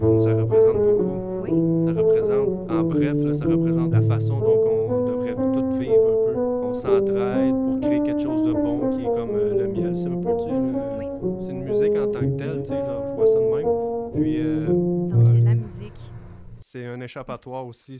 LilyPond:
\new Staff \with { instrumentName = "tuba" } { \time 4/4 \tempo 4 = 123 a,4 a8 gis8 fis4 e4 | a8 gis8 fis8 e8 d4 e4 | a,4 a4 b4 c'4 | a4 b4 g4 c'4 |
d'4 dis'8 d'8 c'8 ais8 gis8 g8 | f4 ais8 c'8 cis'4 fis4 | gis4 cis4 cis'4 a4 | ais4 dis4 f4 ais,4 | }